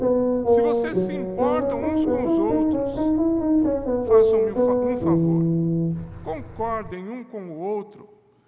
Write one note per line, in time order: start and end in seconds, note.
0.00 0.44 B3
0.44 0.90 A#3
0.93 1.38 F#3
1.38 1.58 B3
1.58 1.81 C#4
1.82 2.05 D#4
2.06 2.24 B3
2.24 2.47 E4
2.50 2.72 D#4
2.72 2.95 C#4
2.96 3.17 D#4
3.17 3.40 E4
3.40 3.63 D#4
3.64 3.85 C#4
3.85 4.07 B3
4.07 4.52 A3
4.55 5.01 B3
5.01 5.92 E3